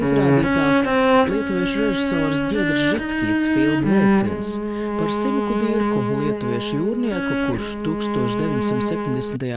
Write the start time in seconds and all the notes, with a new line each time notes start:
0.01 C#3
0.43 C#4
0.85 C4
1.28 C#4
2.54 D4
2.98 D#4
3.83 G3
4.24 G#3
7.10 C#4
7.56 G#3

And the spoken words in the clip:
izrādītā lietuviešu režisors Giedrs Žitskīts filma Lēciens par Simuku Dirku, lietuviešu jūrnieku, kurš 1970.